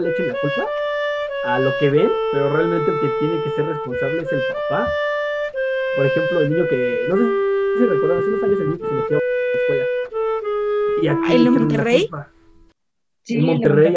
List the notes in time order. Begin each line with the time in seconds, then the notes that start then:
0.00 B4
0.33 C#5
0.65 D5
1.28 C#5
1.94 A4
3.89 B4
4.24 C5
4.53 D5
5.53 C5
6.49 B4
7.13 G4
8.79 A4
9.09 B4
10.11 A4
10.41 G#4
11.05 E4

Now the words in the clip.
le echen la culpa a lo que ven, pero realmente el que tiene que ser responsable es el papá. Por ejemplo, el niño que, no sé si recuerdan, hace unos años el niño que se metió a la escuela. Y aquí ¿El Monterrey? Sí, en Monterrey, Monterrey.